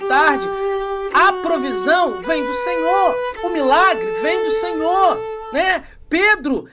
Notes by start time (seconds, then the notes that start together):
0.00 G4
1.12 F#4
2.23 B4
3.35 A4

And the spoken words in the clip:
tarde, a provisão vem do Senhor. O milagre vem do Senhor. Né? Pedro,